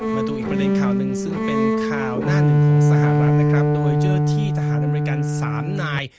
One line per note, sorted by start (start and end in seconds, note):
0.00 0.44 A3
0.46 1.34 G3
1.34 2.23 A3
2.23 5.98 D3